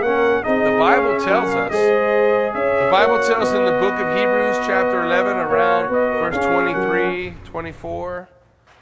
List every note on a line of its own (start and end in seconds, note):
0.00 0.42 A#3
0.00 0.43 C#4
0.00 0.43 A#4
0.00 0.43 F#5
0.43 0.88 C4
0.43 0.85 D#4
0.43 1.27 G#4
0.43 0.85 D#5
0.86 1.69 C#4
0.86 1.27 C#4
0.86 1.08 F5
1.08 1.19 E5
1.21 1.69 F#3
1.21 1.30 G#5
1.29 1.71 A#4
1.29 1.50 F#5
1.50 1.69 F5
1.69 2.54 G#3
1.69 2.95 G#4
1.69 2.53 C5
1.69 2.53 D#5
2.53 2.96 C#4
2.53 3.37 C#5
2.53 2.95 E5
2.95 3.38 A#3
2.95 6.31 F#4
2.95 3.38 F#5
3.39 5.48 B3
3.39 5.47 B4
3.39 5.47 D#5
5.47 5.89 A#3
5.47 5.88 C#5
5.47 5.89 C#5
5.88 6.31 B3
5.88 6.09 B4
5.88 6.30 D#5
6.11 6.30 A#4
6.30 6.74 C#4
6.30 7.18 C#4
6.30 6.72 G#4
6.30 6.72 F5
6.72 7.16 F#3
6.72 7.14 A#4
6.72 7.14 F#5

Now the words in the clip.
The Bible tells us the Bible tells in the book of Hebrews, chapter 11, around verse 23, 24,